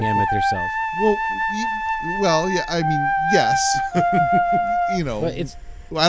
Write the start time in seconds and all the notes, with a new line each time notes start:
0.00 A5
0.28 G5
0.54 A5
2.80 G5
3.90 F5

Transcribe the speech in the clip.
in with yourself. Well, you, well, yeah. I mean, yes. you know, But it's I